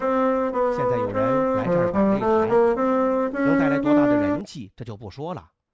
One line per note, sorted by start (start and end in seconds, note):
0.00 0.52 C4
0.52 1.07 B3
1.13 1.64 C4
1.64 1.92 F3
1.92 2.19 G3
2.19 2.47 A3
2.48 2.75 A#3
2.75 3.30 C4
3.33 3.83 C#4
3.83 4.38 D4